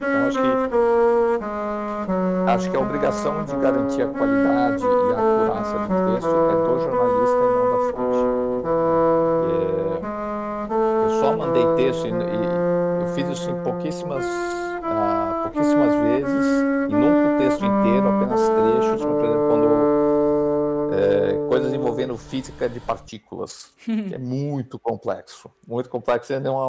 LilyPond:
\new Staff \with { instrumentName = "bassoon" } { \time 4/4 \tempo 4 = 87 cis'8 c'8 ais4 gis4 fis4 | gis4 cis4 cis'4 b8 a8 | gis8 fis8 e4 b4. b,8~ | b,8 e2 gis4 a8~ |
a8 e4 f2~ f8~ | f8 f'4 e'4 d'4 cis'8~ | cis'8 d'4 g4 a4 d8~ | d1 | }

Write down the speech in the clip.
Então, acho que acho que a obrigação de garantir a qualidade e a acurácia do texto é do jornalista e não da fonte. Né? É, eu só mandei texto e, e, eu fiz isso em pouquíssimas, uh, pouquíssimas vezes e nunca o texto inteiro, apenas trechos, mas, por exemplo, quando é, coisas envolvendo física de partículas, que é muito complexo, muito complexo, e não é,